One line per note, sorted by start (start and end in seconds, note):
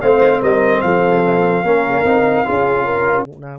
0.00 0.41 A3
0.00 1.64 C4
0.00 0.41 C5
0.00 0.41 F5
0.41 0.82 G3
0.41 0.81 A#4
0.41 0.81 D#5
0.81 1.63 F3
0.81 1.65 A4
0.81 3.24 F5
1.63 2.04 A#3
1.63 2.05 C#4
1.63 2.46 A#4
2.04 2.45 C4
2.04 2.44 D#4
2.44 3.25 C#4
2.44 3.25 F4
2.44 2.84 G#4
2.84 3.25 A#4